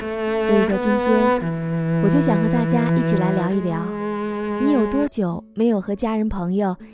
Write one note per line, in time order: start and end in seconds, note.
0.00 0.70 A3
0.71 1.40 B3
1.40 3.50 E3
3.50 5.07 G#3